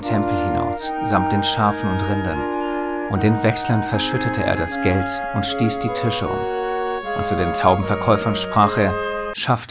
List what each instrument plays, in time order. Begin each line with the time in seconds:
0.00 bassoon D4, clarinet F4, oboe A#4, flute F5
0.76 clarinet D#4, bassoon D#4, flute G5
1.58 flute G#5
2.32 bassoon D4, clarinet F4
3.13 bassoon D#4, clarinet D#4, flute F#5
3.89 bassoon C4, oboe G#4, flute G#5
4.68 clarinet C#4, bassoon C#4, flute F5
5.46 clarinet G#4, oboe C#5
5.85 bassoon B3
6.22 bassoon A#3, clarinet F#4, flute F#5
7.01 bassoon G#3, clarinet G#4, flute F5
7.78 bassoon F#3, clarinet A#4, flute D#5
8.56 bassoon G#3, clarinet G#4, oboe C5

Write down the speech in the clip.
Tempel hinaus, samt den Schafen und Rindern. Und den Wechslern verschüttete er das Geld und stieß die Tische um. Und zu den Taubenverkäufern sprach er, Schafft